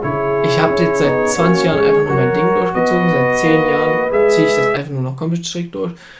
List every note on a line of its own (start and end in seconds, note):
0.00 0.69 C#3
0.00 1.03 E4
0.00 1.36 G#4
0.00 2.74 C#5
0.69 1.03 C#4
1.03 1.36 B3
1.03 1.36 D#4
1.36 1.70 A#3
1.36 2.04 C#4
1.36 1.70 F#4
1.71 2.06 G#3
1.71 2.05 G#4
2.05 2.74 F#3
2.05 4.10 F#4
2.05 2.73 A#4
2.74 3.42 B3
2.74 4.77 B4
2.74 4.10 D#5
3.42 4.11 A#3
4.10 4.77 G#3
4.10 4.77 G#4
4.10 4.77 E5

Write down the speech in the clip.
Ich habe jetzt seit 20 Jahren einfach nur mein Ding durchgezogen, seit zehn Jahren ziehe ich das einfach nur noch komplett strikt durch.